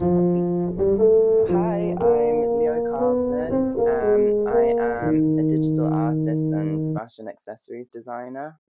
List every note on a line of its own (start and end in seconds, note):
0.00 0.72 F3
0.77 0.97 G3
0.97 1.47 A3
1.48 1.98 F3
2.00 2.98 A#3
2.98 3.48 B3
3.50 3.75 C4
3.77 4.00 A#3
4.00 4.50 G#3
4.50 5.00 A#3
5.02 6.98 D#3